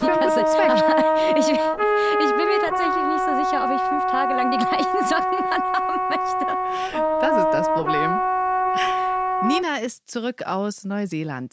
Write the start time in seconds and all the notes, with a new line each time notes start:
0.01 D#4
1.78 G#4
2.69 F#4
6.92 D#4
7.85 F#4